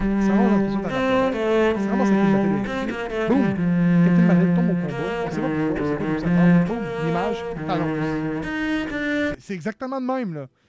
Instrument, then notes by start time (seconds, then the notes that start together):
cello
0.00 G3
0.89 C4
1.32 A3
1.75 G3
2.66 C4
2.90 A#3
3.10 A3
3.33 G3
3.56 F3
4.89 A#3
5.31 D#3
5.78 D3
6.00 D#3
6.24 F3
6.67 A#3
7.56 D#3
8.42 D#4
8.90 D4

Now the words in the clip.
Ils se ramassent dans le spécial temporel. Ils se ramassent avec une bataille de cris. Boum! Captain Marvel tombe au combat. On sait pas pourquoi, on sait pas d'où ça sort. Boum! Une image. Thanos. C'est exactement de même, là.